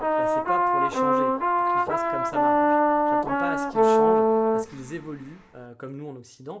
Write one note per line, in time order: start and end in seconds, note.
0.00 0.45 D#4
0.45 0.92 F4
0.94 1.40 C4
1.40 1.86 F4
1.89 2.33 E4
2.33 3.26 D4
3.28 3.73 C#4
3.73 4.66 A3